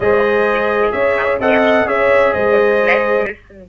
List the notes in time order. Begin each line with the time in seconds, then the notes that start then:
0.00 G#3 G#4 C5 D#5
0.91 C#4 C#5 E5
1.40 C4 A4 D#5 F#5
1.85 C#4 G#4 C#5 E5
2.33 G#3 C5 D#5